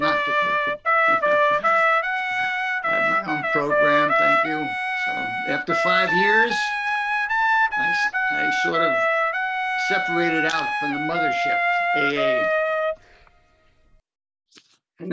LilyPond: \new Staff \with { instrumentName = "trumpet" } { \time 4/4 \tempo 4 = 148 d''2 e''4 d''4 | e''4 fis''2 e''4 | fis''8 e''8 d''4 e''4 fis''4~ | fis''2 e''4 a''4 |
gis''2 a''4 gis''4 | fis''4. e''4. fis''4~ | fis''2 gis''4 fis''8 f''8~ | f''2 dis''2 | }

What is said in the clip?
not to do. I have my own program, thank you. So after five years, I, I sort of separated out from the mothership, AA. And